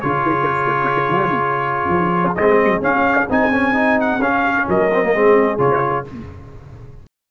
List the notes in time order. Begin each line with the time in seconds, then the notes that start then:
0.00 C#3 F4 G#4 C#5
1.88 F3
2.35 G#3 C4 D#5
2.81 C#4 F5
3.30 C4 D#4 G#5
3.51 C#4
3.73 D#4
4.00 F#5
4.18 C#4 F5
4.68 F#3 A#4 D#5
4.93 C4
5.03 A#3
5.14 G#3 C4 G#4
5.58 C#3 F4 C#5